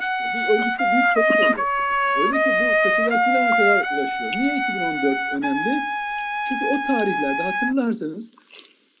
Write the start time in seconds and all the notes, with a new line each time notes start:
0.00 F#5
0.78 F5
1.15 D#5
1.57 C#5
2.32 D#5
3.10 F5
3.83 F#5
5.42 G#5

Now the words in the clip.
çıkıyor. Bu örgütte büyük panik oluyor. Öyle ki bu Fethullah Gülen'e kadar ulaşıyor. Niye 2014 önemli? Çünkü o tarihlerde hatırlarsanız